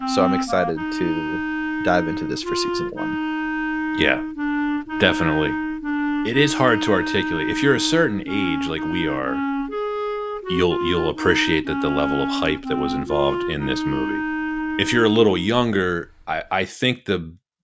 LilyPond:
\new Staff \with { instrumentName = "clarinet" } { \time 4/4 \tempo 4 = 124 c'4 ais8 dis'2~ dis'8~ | dis'4 f'4 dis'2~ | dis'4 d'4 dis'2 | d'4 dis'2.~ |
dis'4 cis'4 dis'4 cis'4 | gis'4. fis'8 f'4 dis'4 | cis'2 c'4 f'4 | dis'1 | }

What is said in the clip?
So I'm excited to dive into this for season 1. Yeah. Definitely. It is hard to articulate. If you're a certain age like we are, you'll you'll appreciate that the level of hype that was involved in this movie. If you're a little younger, I, I think the